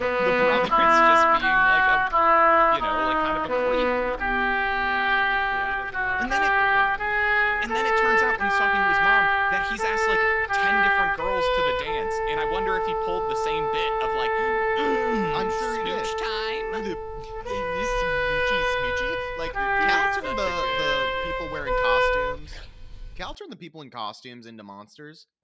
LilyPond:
\new Staff \with { instrumentName = "oboe" } { \time 4/4 \tempo 4 = 86 b4 e'4 fis'4 e'4 | dis'4 b4 g'2~ | g'8 fis'8 g'4 gis'4 a'4 | g'2 a'4 g'4 |
b'4 a'2.~ | a'1~ | a'4 b'2. | g'4 c''2 b'4 | }